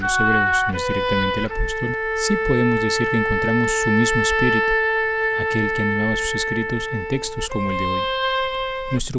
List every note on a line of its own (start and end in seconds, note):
0.00 0.73 F#4
0.73 1.48 B4
1.49 7.49 A4
7.49 8.99 C5